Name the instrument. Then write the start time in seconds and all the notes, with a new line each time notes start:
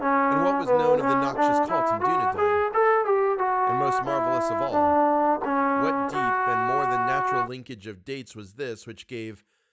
trombone
0.00 C#4
0.65 B3
0.99 C#4
1.36 D4
1.68 E4
2.01 F#4
2.37 G#4
2.73 A4
3.05 G4
3.38 F#4
4.06 E4
4.71 D4
5.45 C#4
6.13 F#4